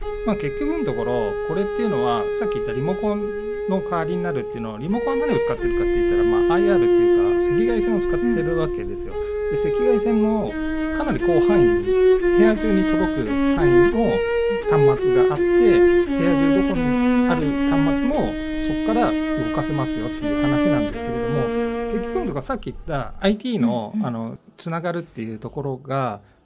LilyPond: \new Staff \with { instrumentName = "viola" } { \time 4/4 \tempo 4 = 86 gis'1~ | gis'2. ais'4 | f'1~ | f'4 gis'2 dis'4 |
f'4 fis'8 f'8 dis'4 cis'8 f'8 | ais'4 gis'8 fis'8 f'4 cis'4 | b4 cis'4 dis'2~ | dis'4 d'4 ais2 | }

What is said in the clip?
まあ結局のところ、これっていうのは、さっき言ったリモコンの代わりになるっていうのは、リモコンは何を使ってるかって言ったら、まあ IR っていうか、赤外線を使ってるわけですよ。うん、で、赤外線のかなり広範囲に、部屋中に届く範囲の端末があって、部屋中どこにある端末もそこから動かせますよっていう話なんですけれども 結局のところさっき言った IT の,、あのつながるっていうところが